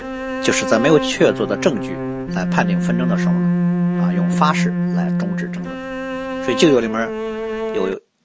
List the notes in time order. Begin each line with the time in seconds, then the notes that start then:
0.00 C4
1.14 C3
2.26 F3
5.64 C4
6.79 A3